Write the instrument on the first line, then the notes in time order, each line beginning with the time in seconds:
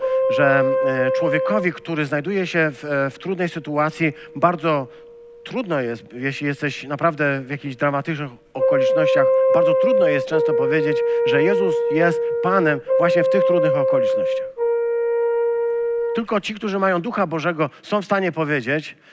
horn
0.00 C5
1.71 A#4
8.58 C5
10.30 A#4
12.86 C5
14.56 A#4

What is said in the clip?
że e, człowiekowi, który znajduje się w, e, w trudnej sytuacji, bardzo trudno jest, jeśli jesteś naprawdę w jakichś dramatycznych okolicznościach, bardzo trudno jest często powiedzieć, że Jezus jest Panem właśnie w tych trudnych okolicznościach. Tylko ci, którzy mają Ducha Bożego, są w stanie powiedzieć